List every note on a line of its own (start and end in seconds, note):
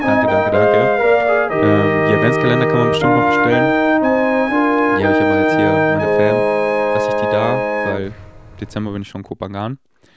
0.00 0.27 C4
0.00 0.52 D#4
0.00 1.01 D#5
0.00 0.25 G#5
0.27 0.51 A#3
0.27 0.52 G5
0.51 1.01 G#3
0.51 0.98 C5
0.51 1.49 F5
0.98 1.50 A#3
0.98 1.23 A#4
0.98 1.48 D5
1.28 1.50 G#4
1.48 3.00 D#3
1.48 3.00 G4
1.48 3.98 A#4
1.48 2.99 D#5
3.00 3.51 D4
3.00 3.50 F4
3.00 3.49 F5
3.49 4.50 D#4
3.49 4.01 D#4
3.49 3.99 G5
4.00 4.49 C4
4.00 4.50 C5
4.00 5.02 G#5
4.49 4.99 D4
4.49 5.00 F4
4.49 6.02 A#4
4.99 5.48 D#4
4.99 8.03 D#4
4.99 5.98 G5
5.48 5.98 D#3
5.98 7.99 G#3
5.98 8.03 C5
5.98 7.98 G#5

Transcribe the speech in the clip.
Danke, danke, danke. Ähm, die Adventskalender kann man bestimmt noch bestellen. Die habe ich aber jetzt hier, meine Fam, lasse ich die da, weil Dezember bin ich schon in Kopangan.